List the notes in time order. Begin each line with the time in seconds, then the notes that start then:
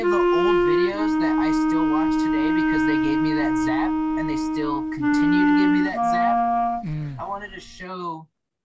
0.00 F4
0.93 D#4
4.99 D4
5.92 A#3